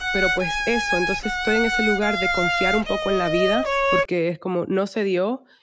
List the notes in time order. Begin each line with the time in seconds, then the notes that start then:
0.00 F#5
0.39 G#5
1.23 F#5
2.00 F5
2.85 D#5
3.64 C#5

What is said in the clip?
Pero pues eso, entonces estoy en ese lugar de confiar un poco en la vida, porque es como no se dio